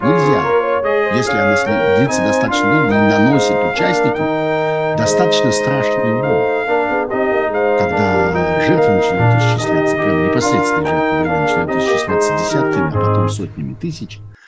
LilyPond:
<<
  \new Staff \with { instrumentName = "trumpet" } { \time 4/4 \tempo 4 = 144 cis''2 dis''4 f''4 | g''4 gis''4 f''4 g''4 | f''2 g''2 | dis''2. f''4~ |
f''4 dis''4 f''2 | g''4 f''2 dis''4~ | dis''4 f''4 g''4 f''4 | dis''4 c''4 ais'4 gis'4 | }
  \new Staff \with { instrumentName = "horn" } { \time 4/4 gis'4 ais'8 cis''4 c''8 cis''4~ | cis''4 c''4 ais'2 | c''4 ais'2. | c''1 |
ais'8 gis'8 g'4 c''4 ais'4~ | ais'2~ ais'8 gis'8 g'4 | ais'2.~ ais'8 gis'8 | g'4 gis'4 g'4 dis'4 | }
  \new Staff \with { instrumentName = "trombone" } { \time 4/4 f'2 gis'2 | ais'4 dis'4 f'4 dis'4~ | dis'4 d'4 dis'2~ | dis'1 |
d'4 dis'2 d'4 | dis'2 d'4 dis'4 | g'4 f'4 dis'4 d'4 | dis'8 g'8 dis'4. cis'8 c'4 | }
  \new Staff \with { instrumentName = "tuba" } { \time 4/4 cis'8 c'8 ais4 gis4 cis'4 | ais4 c'4 d'4 dis'4 | gis4 ais4 dis2 | gis2. a4 |
ais8 b8 c'8 ais8 gis4. g8 | f8 dis8 ais4 ais,4 dis4 | dis'4 d'4 dis'4 ais4 | c'8 ais8 gis4 dis4 gis,4 | }
>>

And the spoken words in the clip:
нельзя, если она длится достаточно долго и наносит участникам достаточно страшный урон когда жертвы начинают исчисляться, прям непосредственные жертвы войны начинают исчисляться десятками, а потом сотнями тысяч,